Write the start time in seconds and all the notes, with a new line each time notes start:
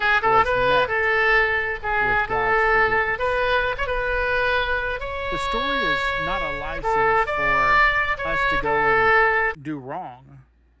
0.00 G#4
0.22 A4
0.44 B4
0.88 A4
1.83 G#4
2.28 A4
3.18 B4
3.77 C#5
3.86 B4
4.99 C#5
6.83 A4
7.26 D5
8.17 C#5
8.63 A4